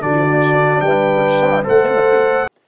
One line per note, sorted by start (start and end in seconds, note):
0.00 0.81 D3
0.00 1.63 D4
0.00 0.84 F#4
0.00 0.80 D5
0.80 1.63 G3
0.80 1.64 B4
0.80 1.62 G5
1.63 2.48 A3
1.63 2.45 A4
1.63 2.47 C5
1.63 2.48 F#5